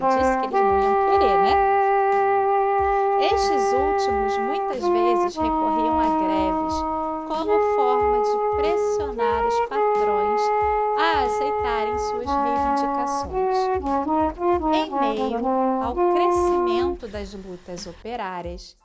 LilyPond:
\new Staff \with { instrumentName = "saxophone" } { \time 4/4 \tempo 4 = 113 c'4 g'2.~ | g'1~ | g'4 f'4 dis'2~ | dis'2 gis'2~ |
gis'4~ gis'16 ais'4 gis'4.~ gis'16~ | gis'2. cis'4~ | cis'4 fis'4 cis'8 dis'8 f'8 dis'8 | cis'8 c'16 ais16 c'4 f'2 | }